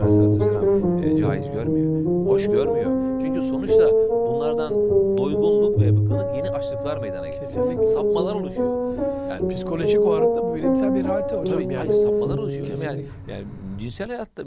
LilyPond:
\new Staff \with { instrumentName = "tuba" } { \time 4/4 \tempo 4 = 147 gis,4 gis8 g8 f8 dis8 cis4 | dis4 f8 g8 gis8 ais8 c'4~ | c'4 a4 ais4. gis8 | g4 gis4 gis,4 cis'4~ |
cis'2~ cis'8 b8 a8 gis8 | fis4 b4 cis'4 fis4 | gis4 ais4 c'4 cis'4 | fis4 gis4 cis2 | }